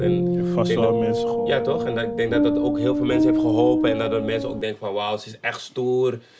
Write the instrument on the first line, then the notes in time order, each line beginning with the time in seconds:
tuba
0.00 F3
0.76 A#3
2.31 D4
3.10 D#4
3.85 C#4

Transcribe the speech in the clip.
En En vast wel dat- mensen gewoon. Ja, toch? En dat, ik denk dat dat ook heel veel mensen heeft geholpen. En dat mensen ook denken van, wauw, ze is echt stoer.